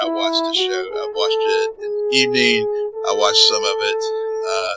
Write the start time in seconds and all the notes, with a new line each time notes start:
0.02 E4
0.55 F#4
0.90 G#4
1.14 A4
1.78 G#4
2.93 A4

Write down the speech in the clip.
I watched the show, I've watched it in the evening. I watched some of it uh,